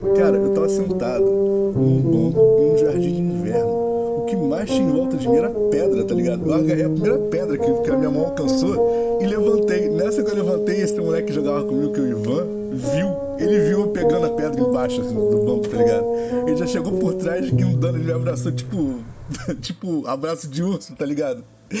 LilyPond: \new Staff \with { instrumentName = "tuba" } { \time 4/4 \tempo 4 = 103 g4. fis8 g4 c8 e8 | a4 f4 ais2 | c'4 ais8 gis8 g8 f8 dis4 | gis4 ais8 c'8 cis'8 c'8 ais4 |
gis1~ | gis2 cis'4 gis4 | ais4 b4 gis4 ais4 | b4 fis4 b,2 | }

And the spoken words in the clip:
Cara, eu tava sentado num banco em um jardim de inverno o que mais tinha em volta de mim era pedra, tá ligado? Eu agarrei a primeira pedra que, que a minha mão alcançou e levantei. Nessa que eu levantei, esse moleque que jogava comigo, que é o Ivan, viu. Ele viu eu pegando a pedra embaixo assim, do banco, tá ligado? Ele já chegou por trás, guindando, ele me abraçou, tipo, tipo, abraço de urso, tá ligado?